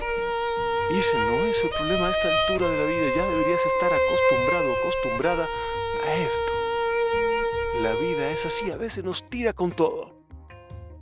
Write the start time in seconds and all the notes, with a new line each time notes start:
0.00 A#4
1.71 D#5
2.59 C5
5.21 A#4